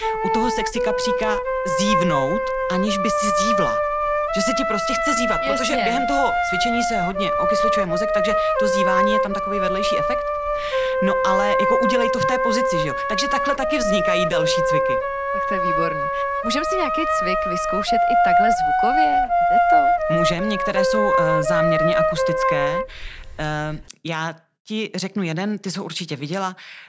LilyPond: \new Staff \with { instrumentName = "flute" } { \time 4/4 \tempo 4 = 84 a'4 b'4 c''2 | d''2 e''2 | f''2 d''4 dis''4 | c''4 d''2 c''4~ |
c''2 cis''4 dis''4 | c''4 cis''2 dis''4~ | dis''4 f''4 fis''4 f''4 | dis''8 cis''8 c''4 dis''4 c''4 | }